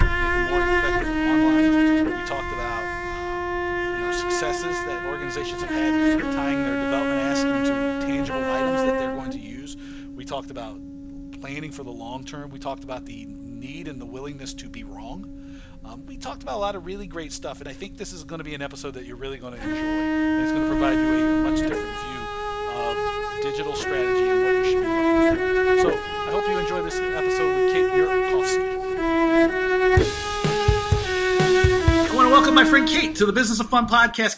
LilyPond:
\new Staff \with { instrumentName = "cello" } { \time 4/4 \tempo 4 = 58 f'4 dis'4 f'2~ | f'4. dis'8 cis'2 | c'4 cis'2.~ | cis'1~ |
cis'2. dis'4~ | dis'4 gis'2 fis'4 | e'8 fis'8 gis'4 fis'2 | e'8 fis'8 gis'4 fis'8. e'16 dis'4 | }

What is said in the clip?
make them more effective online. We talked about um, you know successes that organizations have had tying their development asks into tangible items that they're going to use. We talked about planning for the long term. We talked about the need and the willingness to be wrong. Um, we talked about a lot of really great stuff, and I think this is going to be an episode that you're really going to enjoy, and it's going to provide you a, a much different view of digital strategy and what you should be looking for. So I hope you enjoy this episode with Kate Murakovsky. I want to welcome my friend Kate to the Business of Fun podcast.